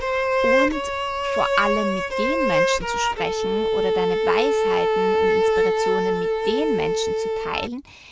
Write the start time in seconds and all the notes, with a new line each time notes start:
0.00 C5
0.71 C#5
2.10 C5
2.80 A#4
3.16 A4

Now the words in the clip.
und vor allem mit den Menschen zu sprechen oder deine Weisheiten und Inspirationen mit den Menschen zu teilen,